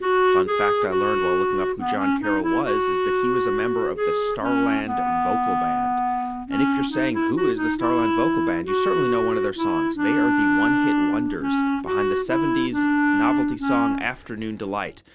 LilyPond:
\new Staff \with { instrumentName = "clarinet" } { \time 4/4 \tempo 4 = 137 fis'4 gis'4 fis'2 | b8 cis'8 dis'8 e'8 fis'2~ | fis'4 gis'4 cis'4 b4~ | b2~ b8. cis'4 dis'16~ |
dis'16 e'8 fis'8 dis'8 e'2 fis'16~ | fis'4.~ fis'16 e'4 d'4~ d'16~ | d'2 cis'4 fis'4 | e'4 d'2 cis'4 | }